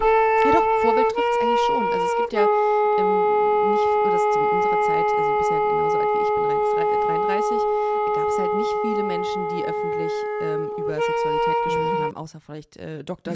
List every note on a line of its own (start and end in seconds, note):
0.00 1.13 A4
1.13 2.28 A#4
2.31 10.96 G#4
10.96 12.11 A#4